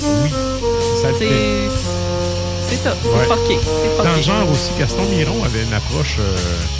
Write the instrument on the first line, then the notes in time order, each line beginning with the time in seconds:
bassoon
0.00 D4
0.30 C4
0.60 A#3
1.22 C4
1.82 F3
3.02 A#3
3.63 D#3
4.24 F3
4.86 A#2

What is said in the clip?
Oui. Ça le fait. C'est. Ça, c'est Ouais. fucké. C'est fucké. Dans le genre aussi, Gaston Miron avait une approche euh,